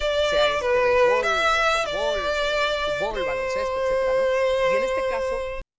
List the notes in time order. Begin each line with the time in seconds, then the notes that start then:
0.00 D5
0.61 B4
1.22 E5
1.85 D5
3.14 C5